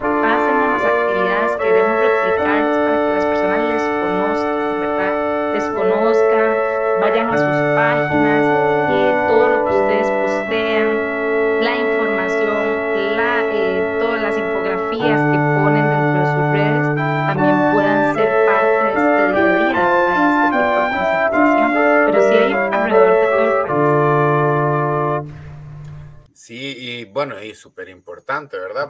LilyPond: <<
  \new Staff \with { instrumentName = "trumpet" } { \time 4/4 \tempo 4 = 76 d''2 e''4 fis''4~ | fis''2.~ fis''16 e''8.~ | e''4~ e''16 fis''2~ fis''8.~ | fis''16 e''2.~ e''8.~ |
e''2. fis''4~ | fis''4. g''8 a''4 e''4 | f''8 g''8 a''4 g''4 f''4 | e''8 f''16 g''16 e''4 d''2 | }
  \new Staff \with { instrumentName = "horn" } { \time 4/4 a'4 d''4 cis''4 d''4~ | d''2.~ d''16 cis''8.~ | cis''4~ cis''16 d''4 a'4 b'8.~ | b'4~ b'16 a'2~ a'8.~ |
a'1~ | a'2 d''4 cis''4 | d''4 c''8 f''8 d''8 e''4 d''8~ | d''8 cis''16 d''16 cis''4 a'2 | }
  \new Staff \with { instrumentName = "trombone" } { \time 4/4 f'2 a'2~ | a'1~ | a'2~ a'16 d'4.~ d'16~ | d'4~ d'16 cis'2~ cis'8.~ |
cis'2. d'4~ | d'4. e'8 fis'8 g'8 a'4~ | a'8 g'8 f'4. e'8 f'8 a'8 | ais'8 e'8 a'8 g'8 f'2 | }
  \new Staff \with { instrumentName = "tuba" } { \time 4/4 d'4 ais4 a4 d'4~ | d'2.~ d'16 a8.~ | a4~ a16 d4 d'8 cis'8 b8 a16~ | a16 g4 a2~ a8.~ |
a2. d4~ | d2 d'4 a4 | d'8 e'8 f'8 d'8 b8 cis'8 d'4 | g4 a4 d2 | }
>>